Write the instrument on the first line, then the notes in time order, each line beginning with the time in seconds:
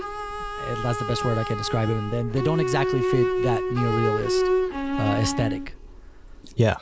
viola
0.00 G#4
2.36 F#4
3.75 G#4
4.23 F#4
4.71 C#4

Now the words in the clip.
that's the best word I can describe him. And then they don't exactly fit that neorealist uh, aesthetic. Yeah.